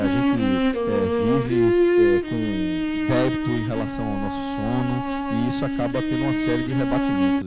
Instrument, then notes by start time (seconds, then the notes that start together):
viola
0.00 C#4
0.37 C4
0.73 A#3
1.49 F4
2.23 D#4
3.72 C#4
5.93 D#4
6.71 C#4